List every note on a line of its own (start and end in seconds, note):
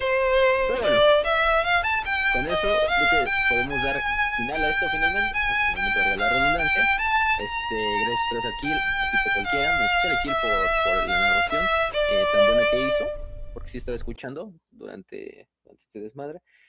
0.00 0.81 C5
0.82 1.23 D5
1.23 1.64 E5
1.64 1.83 F5
1.83 2.03 A5
2.05 2.46 G5
2.49 2.88 D#5
2.88 3.25 F5
3.25 3.66 G5
3.70 4.52 G#5
4.53 5.33 G5
5.33 5.74 G#5
5.76 6.17 G5
6.18 6.58 F5
6.58 6.98 G5
6.98 7.39 A5
7.39 8.62 A#5
8.63 9.44 G5
9.44 10.26 F5
10.27 11.07 E5
11.07 11.48 F5
11.50 11.91 E5
11.93 13.16 D5